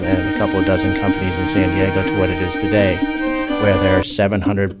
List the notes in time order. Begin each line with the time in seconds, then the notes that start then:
0.00 D#4 A#4 G5
1.17 D#3
2.33 D#4
3.19 C5
3.47 B3 D4 D5